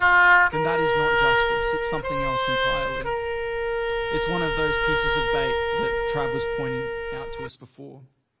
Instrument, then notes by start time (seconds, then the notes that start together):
oboe
0.00 F4
0.52 A#4
2.03 C5
3.04 A#4